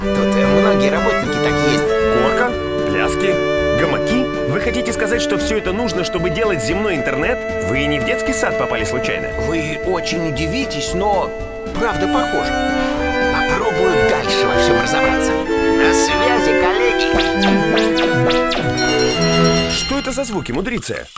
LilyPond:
<<
  \new Staff \with { instrumentName = "violin" } { \time 4/4 \tempo 4 = 97 d''4. e''8 fis''4 e''4 | d''1~ | d''4 e''2.~ | e''1~ |
e''2. fis''4~ | fis''4 g''4 fis''4 g''4~ | g''4 a''2 g''4~ | g''4 fis''8 e''8 fis''4 e''4 | }
  \new Staff \with { instrumentName = "violin" } { \time 4/4 b'4. cis''8 d''4 cis''4 | a'1~ | a'1~ | a'1~ |
a'1~ | a'4 b'4 c''4 d''4 | c''8 ais'8 a'4 d''8 c''8 b'4~ | b'2~ b'8 a'8 gis'4 | }
  \new Staff \with { instrumentName = "viola" } { \time 4/4 g'2 a'4. g'8 | fis'1~ | fis'4 cis'2.~ | cis'1~ |
cis'2. d'4~ | d'2 a'4 g'8 f'8 | dis'4 e'4 fis'2 | e'2 dis'4 b4 | }
  \new Staff \with { instrumentName = "cello" } { \time 4/4 g2 d4 a4 | d1 | d'4 a2.~ | a1~ |
a2. d'4 | c'4 b4 a4 b4 | c'4 cis'4 d'4 e'4 | g8 a8 b4 b,4 e4 | }
>>